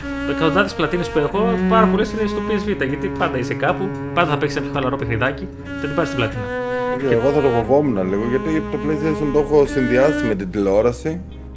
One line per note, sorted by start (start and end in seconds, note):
0.01 0.67 C#4
0.67 1.33 A#3
1.33 2.00 F#3
2.03 2.68 G#3
2.68 5.65 C#3
5.65 6.32 C#4
6.33 7.00 B3
7.01 7.65 A#3
7.65 9.65 G#3
9.67 10.33 D4